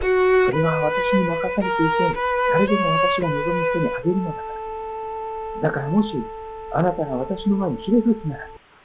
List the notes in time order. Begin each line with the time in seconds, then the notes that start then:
0.02 F#4
0.51 B4
1.60 A#4
2.15 B4
2.67 C#5
3.22 B4
4.02 A4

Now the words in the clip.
それは私に任されていて、誰でも私が望む人にあげるのだから。だからもし、あなたが私の前にひれ伏すなら、